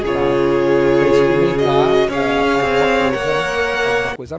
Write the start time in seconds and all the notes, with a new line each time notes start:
0.00 C#3 F4 G#4 C#5
1.58 F#4 D#5
2.08 C#4 G#4 C#5 F5
2.61 C4
3.10 A#3 A#4 F#5